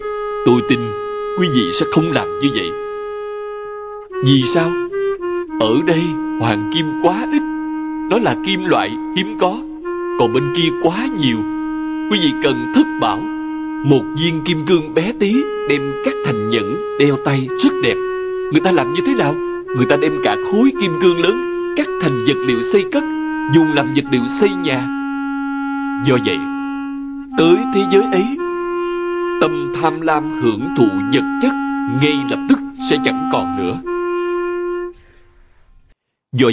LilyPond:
\new Staff \with { instrumentName = "clarinet" } { \time 4/4 \tempo 4 = 55 gis'2.~ gis'8. fis'16 | f'8 g'16 f'16 dis'2.~ | dis'4 f'4 dis'2~ | dis'2 gis'2 |
fis'4 f'4 fis'4 f'4 | fis'4 dis'4 cis'2~ | cis'4 c'4 f'4. dis'8 | cis'2 c'4 f'4 | }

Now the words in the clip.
Tôi tin quý vị sẽ không làm như vậy. Vì sao? Ở đây hoàng kim quá ít. Nó là kim loại hiếm có. Còn bên kia quá nhiều. Quý vị cần thất bảo. Một viên kim cương bé tí đem cắt thành nhẫn đeo tay rất đẹp. Người ta làm như thế nào? Người ta đem cả khối kim cương lớn cắt thành vật liệu xây cất, dùng làm vật liệu xây nhà. Do vậy, tới thế giới ấy, tâm tham lam hưởng thụ vật chất ngay lập tức sẽ chẳng còn nữa. Do